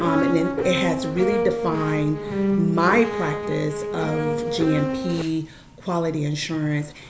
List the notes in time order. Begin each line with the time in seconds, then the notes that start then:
0.00 C#4
0.61 C4
1.16 A#3
1.73 G#3
2.30 G3
2.91 G#3
4.04 A#3
4.62 C4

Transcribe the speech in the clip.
um, and then it has really defined my practice of GMP quality insurance